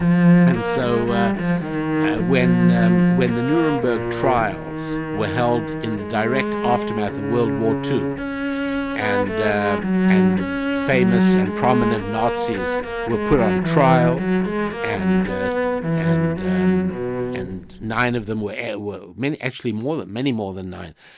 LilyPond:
\new Staff \with { instrumentName = "cello" } { \time 4/4 \tempo 4 = 110 f4 ais8 gis8 g8 f8 dis4 | f2 ais4 ais,4 | dis2. gis4~ | gis4 cis2 cis'4~ |
cis'8 b8 a8 gis8 fis4 cis'4 | fis4 gis4 ais4 b8 ais8 | gis8 fis8 e4 fis8 gis8 ais8 fis8 | b4 e4 fis4 b,4 | }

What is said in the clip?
and so uh, uh, when um, when the Nuremberg trials were held in the direct aftermath of World War II, and uh, and famous and prominent Nazis were put on trial, and uh, and um, and nine of them were, uh, were many actually more than many more than nine